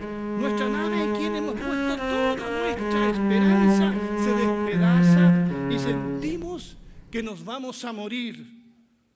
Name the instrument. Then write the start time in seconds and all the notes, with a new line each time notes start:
cello
0.00 G#3
1.60 C#4
1.98 C4
2.38 A#3
2.78 G#3
3.14 G3
3.93 G#3
4.72 F3
5.50 C#3